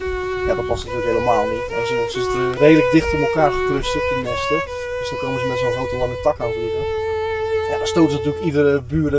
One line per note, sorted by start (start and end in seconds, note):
0.00 0.84 F#4
0.86 1.68 B4
1.68 2.10 A#4
2.14 2.56 F#4
2.56 2.98 B4
2.99 3.38 A#4
3.38 3.80 F#4
3.81 4.24 B4
4.26 4.66 C#5
4.66 6.36 B4
6.40 8.50 A4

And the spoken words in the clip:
Ja, dat past natuurlijk helemaal niet. En ze, ze zitten redelijk dicht op elkaar geclusterd, die nesten. Dus dan komen ze met zo'n grote lange tak aanvliegen. Ja, dan stoten ze natuurlijk iedere